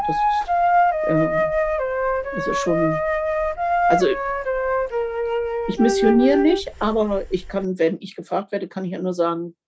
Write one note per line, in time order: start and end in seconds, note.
0.00 0.44 G#5
0.47 0.91 F5
0.91 1.78 D#5
1.78 2.23 C5
2.23 2.66 C#5
2.66 3.54 D#5
3.56 3.99 F5
3.99 4.44 C#5
4.44 4.89 C5
4.90 5.77 A#4
5.77 6.65 G4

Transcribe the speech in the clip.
Das ist ähm, also schon, also ich missioniere nicht, aber ich kann, wenn ich gefragt werde, kann ich ja nur sagen,